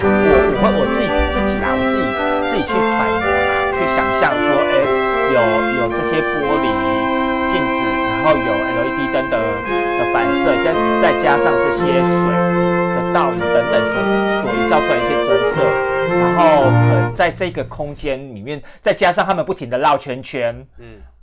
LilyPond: <<
  \new Staff \with { instrumentName = "violin" } { \time 4/4 \tempo 4 = 112 g'4 d''2 e''4~ | e''8 f''16 g''16 f''2 e''4 | d''4 e''4 f''4 g''4~ | g''1~ |
g''2 gis''4 f''4 | dis''4 cis''4 c''2~ | c''4 d''4 dis''4 f''8 dis''8 | d''4 c''2 ais'4 | }
  \new Staff \with { instrumentName = "trumpet" } { \time 4/4 d'4 g'2.~ | g'4 c''4 d''4 c''4 | a'8 b'8 c''2 d''4 | c''1~ |
c''2.~ c''8 ais'8 | c''4 ais'4 a'2~ | a'4 ais'2 c''4~ | c''8 ais'4. a'4 f'4 | }
  \new Staff \with { instrumentName = "saxophone" } { \time 4/4 b8 a8 b8 c'8 d'8 b8 c'4 | d'4 a'4 g'2 | f'4 g'4 f'2 | e'1~ |
e'2 f'2~ | f'1~ | f'2 g'4 f'4~ | f'8 g'16 gis'16 g'4 f'8 dis'8 d'4 | }
  \new Staff \with { instrumentName = "double bass" } { \time 4/4 g8 fis8 g8 a8 b8 g8 c'4 | b4 a4 b4 c'4 | d'4 c'8 ais8 a4 ais4 | c'1~ |
c'4. ais8 gis4 cis'4 | a4 ais4 f2~ | f4 ais8 a8 g4 a4 | ais4 dis4 f4 ais,4 | }
>>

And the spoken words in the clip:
我我会我自己自己啦，我自己自己去揣摩啦，去想象说，哎，有有这些玻璃 镜子，然后有 LED 灯的的反射，再再加上这些水嗯。的倒影等等所所营造出来一些折射，嗯。然后可能在这个空间里面，再加上他们不停的绕圈圈，嗯，